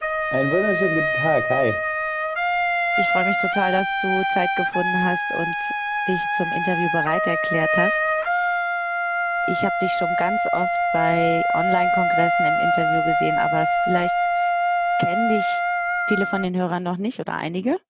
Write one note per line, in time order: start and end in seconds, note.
0.01 2.35 D#5
2.35 3.52 F5
3.52 4.70 G5
4.72 7.06 G#5
7.06 8.24 D#5
8.24 16.48 F5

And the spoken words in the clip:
Einen wunderschönen guten Tag. Hi. Ich freue mich total, dass du Zeit gefunden hast und dich zum Interview bereit erklärt hast. Ich habe dich schon ganz oft bei Online-Kongressen im Interview gesehen, aber vielleicht kennen dich viele von den Hörern noch nicht oder einige.